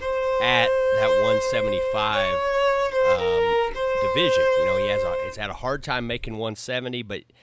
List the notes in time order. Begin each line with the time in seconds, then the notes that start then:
0.00 C5
2.12 C#5
2.91 C5
3.18 A#4
3.75 C5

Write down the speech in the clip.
at that 175 um, division. You know, he has a he's had a hard time making 170, but